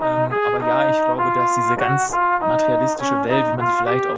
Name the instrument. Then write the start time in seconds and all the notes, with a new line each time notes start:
trombone
0.00 D#4
0.31 G#4
0.61 D#4
1.18 F4
1.79 F#4
2.12 F4
2.41 D#4
2.99 C#4
3.29 D#4
3.60 F4
3.86 G4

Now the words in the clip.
Ähm, aber ja, ich glaube, dass diese ganz materialistische Welt, wie man sie vielleicht auch